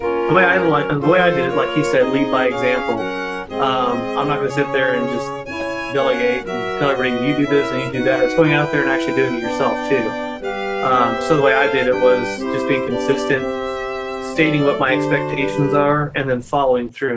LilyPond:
<<
  \new Staff \with { instrumentName = "violin" } { \time 4/4 \tempo 4 = 121 ais'2 c''4 cis''4 | dis''4 f''4 fis''4 dis''4~ | dis''4 cis''2 gis''4 | fis''4 e''4 dis''4 e''4 |
fis''4 g''2.~ | g''4 f''4 e''4 f''4 | g''4 c''4 d''4 e''4~ | e''4 d''4 c''4 b'4 | }
  \new Staff \with { instrumentName = "clarinet" } { \time 4/4 f'4 ais'4 a'4 ais'4 | gis'2 ais'4 gis'4~ | gis'2. cis''4~ | cis''4 ais'4 b'4 ais'4 |
b'2. d''4~ | d''4 b'4 c''2 | b'4 g'2.~ | g'4 a'4 g'8 fis'8 g'4 | }
  \new Staff \with { instrumentName = "saxophone" } { \time 4/4 cis'2 f'2 | dis'4 cis'2 c'4~ | c'4 cis'2 e'4 | cis'4 fis'2 e'4 |
fis'4 e'2 d'4~ | d'4 g'2 a'4 | d'4 e'4 d'4 c'4~ | c'4. a8 d'2 | }
  \new Staff \with { instrumentName = "tuba" } { \time 4/4 ais4 fis4 f4 ais4 | c'4 cis'4 fis4 gis4~ | gis4 cis2 cis'4 | ais4 fis4 b4 cis'4 |
dis'4 e'2 b4~ | b4 g4 c'8 b8 a4 | g4 c'4 b4 c'4~ | c'4 fis4 d4 g4 | }
>>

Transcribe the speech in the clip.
the way I like the way I did it, like he said, lead by example. Um, I'm not going to sit there and just delegate and tell everybody you do this and you do that. It's going out there and actually doing it yourself too. Um, so the way I did it was just being consistent, stating what my expectations are and then following through.